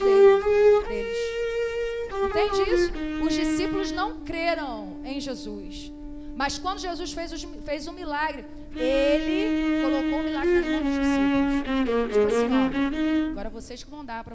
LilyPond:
\new Staff \with { instrumentName = "viola" } { \time 4/4 \tempo 4 = 144 g'4 gis'4 ais'2~ | ais'4 g'8 gis'8 g'8 f'8 dis'4~ | dis'2 d'2~ | d'1~ |
d'1~ | d'4 dis'2.~ | dis'4 f'8 dis'8 cis'2 | c'8 ais8 gis8 ais8 c'8 cis'8 dis'4 | }